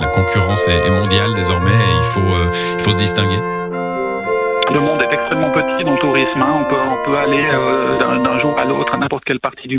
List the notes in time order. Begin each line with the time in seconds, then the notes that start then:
0.00 C#4 F4 A#4 F5
0.49 A3 C5 D#5
1.04 A#3 A#4 C#5
1.32 A4 C5
1.59 A#2 A#4 C#5
2.12 F3 A4 C5
3.69 C4 F5
3.94 G3 A#4
4.23 A3 F4 C5
4.74 A#3 D5 G5
5.30 C4 E4 C5
5.84 F4 A5
6.09 E4
6.36 D4 D5
6.64 C4
6.88 A#3 D#5 B5
7.18 A3
7.29 C6
7.42 A#3 D5 A#5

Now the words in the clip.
La concurrence est, est mondiale désormais et il faut, euh, il faut se distinguer le monde est extrêmement petit dans le tourisme. Hein. On peut on peut aller euh, d'un jour à l'autre à n'importe quelle partie du